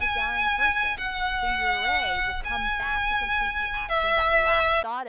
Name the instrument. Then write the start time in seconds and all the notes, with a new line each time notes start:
violin
0.00 G#5
0.97 F#5
2.44 G#5
3.88 E5